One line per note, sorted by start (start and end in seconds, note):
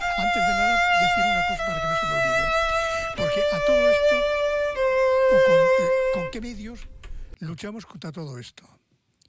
0.00 1.58 F5
1.58 3.15 E5
3.17 4.75 D5
4.75 6.33 C5